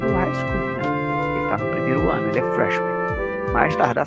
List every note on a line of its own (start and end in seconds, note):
0.00 0.79 C3
0.00 0.77 G4
0.00 1.17 C5
0.00 0.78 E5
0.78 1.57 D3
0.78 1.57 F4
0.78 1.56 F5
1.17 1.56 B4
1.56 2.35 E3
1.56 2.37 G4
1.56 3.15 C5
1.56 2.35 E5
2.35 3.14 F3
2.35 3.16 A4
2.35 3.93 D5
3.15 3.93 G3
3.15 3.56 G4
3.15 3.93 B4
3.56 3.93 F4